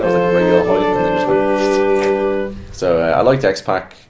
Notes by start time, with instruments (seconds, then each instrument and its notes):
0.00 tuba F3, saxophone F4, viola A4, clarinet C5
0.35 saxophone D#4
0.63 tuba F#3, saxophone D4, clarinet D5
0.94 clarinet C5
1.24 tuba G3, viola G4, clarinet B4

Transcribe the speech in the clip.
I was like regular height, and then just went. so uh, I liked X Pac,